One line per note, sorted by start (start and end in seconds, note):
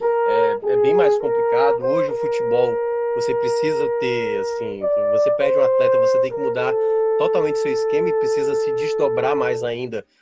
0.00 0.60 A#4
0.62 1.20 G#4
1.20 1.80 A#4
1.80 2.09 C5
2.09 4.79 A#4
4.81 5.40 D5
5.40 6.30 C5
6.30 6.56 A#4
6.56 9.71 A4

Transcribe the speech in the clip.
é, é bem mais complicado. Hoje o futebol, você precisa ter, assim, você perde um atleta, você tem que mudar totalmente seu esquema e precisa se desdobrar mais ainda